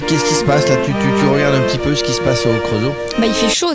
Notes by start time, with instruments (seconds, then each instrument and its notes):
0.00 cello A#3, viola D4, violin F4 A#4
0.43 cello A3, viola C4, violin C5
0.89 cello G3, viola G4, violin A#4 D#5
1.33 cello A3, viola F4, violin C5
1.76 cello A#3, violin A#4 D5
3.10 cello C4, viola D#4, violin D#5
3.34 violin A4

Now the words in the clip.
qu'est-ce qui se passe là tu, regardes un petit peu ce qui se passe au Creusot bah, Il fait chaud